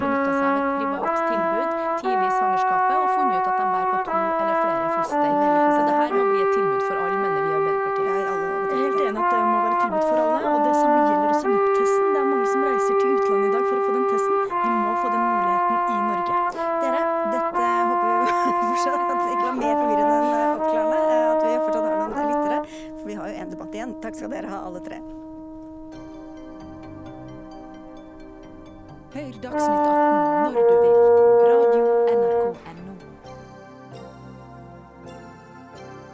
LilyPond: \new Staff \with { instrumentName = "trombone" } { \time 4/4 \tempo 4 = 59 cis'4 e'4 fis'2 | e'4 d'4 g'2~ | g'4 f'8. dis'8 d'4 g'8.~ | g'2~ g'16 f'4.~ f'16~ |
f'16 e'4 f'2 d'8.~ | d'16 dis'4. d'8 dis'4.~ dis'16~ | dis'1~ | dis'4 d'4 ais2 | }